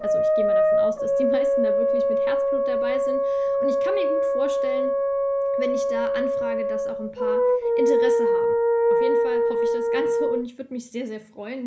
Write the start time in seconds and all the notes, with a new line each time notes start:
0.00 D#5
0.96 C#5
7.16 B4
7.61 A#4